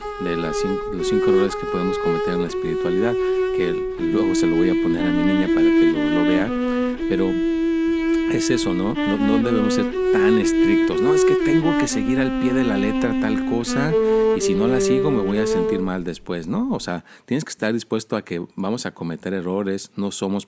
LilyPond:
\new Staff \with { instrumentName = "viola" } { \time 4/4 \tempo 4 = 121 gis'2 fis'4 gis'4~ | gis'4 fis'2. | e'2 d'4 e'4 | d'4 b4 e'2~ |
e'2 d'8 cis'8 b4 | fis'4 e'4 fis'4 e'8 d'8 | c'2.~ c'8 b8 | a4 g2 a4 | }